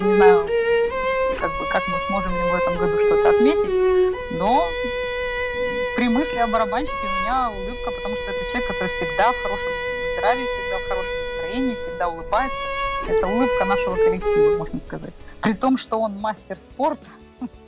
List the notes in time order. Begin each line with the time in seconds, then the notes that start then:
0.00 G#4
0.47 A#4
0.90 C5
1.40 C#5
2.29 C5
2.75 G#4
3.67 F#4
4.13 B4
6.87 C#5
7.33 B4
12.36 C#5
13.06 A4
13.24 B4
13.94 A4
14.21 G#4